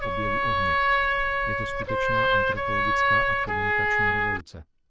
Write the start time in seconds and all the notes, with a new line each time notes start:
0.00 C#5
1.87 C5
2.56 C#5
3.47 G#4